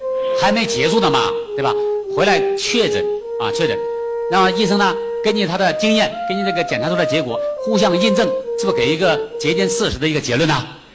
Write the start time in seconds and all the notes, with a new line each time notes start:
0.00 C5
0.58 A#4
1.45 G#4
2.03 G4
2.63 G#4
3.20 A#4
5.54 D#5
6.11 F5
6.69 D#5
7.28 D5
7.57 C5
8.44 A#4
9.00 A4
9.31 A#4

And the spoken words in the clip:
还没结束呢嘛，对吧？回来确诊啊，确诊，然后医生呢，根据他的经验，根据这个检查出来结果，互相印证，是不是给一个接近事实的一个结论呢？